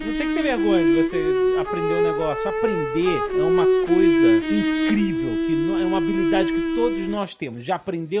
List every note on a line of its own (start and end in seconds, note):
0.00 0.55 D#4
0.55 1.09 E4
1.09 1.64 F#4
1.65 2.19 G#4
2.19 3.02 A4
3.05 3.29 G#4
3.29 3.84 F#4
3.87 4.41 E4
4.41 4.96 D#4
4.97 7.17 E4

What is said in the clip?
Não tem que ter vergonha de você aprender um negócio. Aprender é uma coisa incrível, que é uma habilidade que todos nós temos, de aprender